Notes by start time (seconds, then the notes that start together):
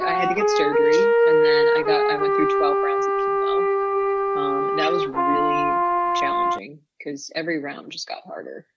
0.00 F#4
0.39 G#4
0.72 A#4
1.84 G#4
2.18 G4
5.15 F4